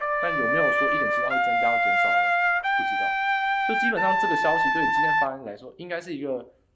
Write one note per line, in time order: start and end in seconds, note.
0.00 1.29 D5
1.29 2.61 F5
2.63 3.94 G5
3.95 5.27 A5